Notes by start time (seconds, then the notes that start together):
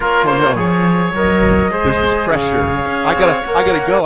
0.00 A#3 F4 A#4 C#5
0.26 C5
0.55 F3 G#4 C#5
1.13 F#3 A#4 D#5
1.70 G#3 G#4 C5
2.29 C#3 C#5 F5
2.85 C#4
3.13 C4
3.43 A#3 A#4 F#5